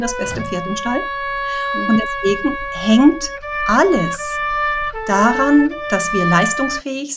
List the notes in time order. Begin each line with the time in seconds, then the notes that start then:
0.00 B4
0.38 C#5
3.41 D5
3.81 C#5
4.17 D5
4.93 A4
5.69 D5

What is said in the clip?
das beste Pferd im Stall. Und deswegen hängt alles daran, dass wir leistungsfähig